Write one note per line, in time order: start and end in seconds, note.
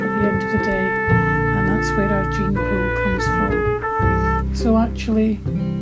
0.00 2.53 A4
2.55 3.18 B4
3.18 3.49 A4
3.49 3.80 G#4
3.82 4.45 A4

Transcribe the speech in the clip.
at the end of the day, and that's where our gene pool comes from. So actually